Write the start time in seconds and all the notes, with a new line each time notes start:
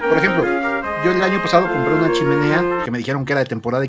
0.00 A#3 C#4 A#4 G5
0.24 C4 D#4
0.39 C#4 F4 G#4 F5
0.62 G4 A#4
0.81 G#3 G#4 C5 D#5
1.64 A3 F4 F5
2.05 A#3 C#5
2.24 A#4
2.49 F3 C5
2.69 A4
2.79 D#4